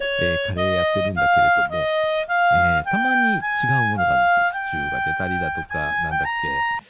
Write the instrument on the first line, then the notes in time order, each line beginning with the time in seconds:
clarinet
0.00 C#5
0.56 D#5
1.15 F5
1.69 D#5
2.27 F5
2.84 G5
3.40 G#5
3.96 F5
4.52 G5
5.69 G#5
6.10 G5
6.24 A#5